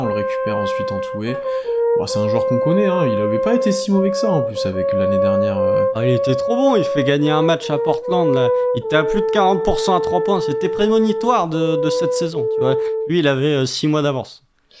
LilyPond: \new Staff \with { instrumentName = "horn" } { \time 4/4 \tempo 4 = 146 c''2. cis''8 c''8 | ais'4 c''2.~ | c''4. cis''4. c''8 cis''8~ | cis''4. c''4 cis''4.~ |
cis''4. b'4 ais'4 b'8~ | b'4. a'2~ a'8~ | a'1 | b'2 a'2 | }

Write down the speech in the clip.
On le récupère ensuite en toué. Bon, c'est un joueur qu'on connaît, hein. il avait pas été si mauvais que ça en plus avec l'année dernière. Euh. Ah, il était trop bon, il fait gagner un match à Portland là. Il était à plus de 40% à 3 points, c'était prémonitoire de, de, cette saison, tu vois. Lui, il avait 6 euh, mois d'avance.